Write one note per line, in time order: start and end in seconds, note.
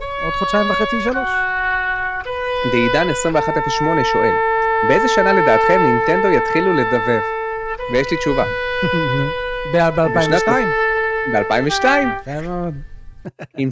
0.00 1.11 C#5
1.12 2.23 F#4
2.25 3.33 B4
3.33 7.77 A4
7.78 10.01 B4
10.03 11.68 A4
11.68 12.24 G4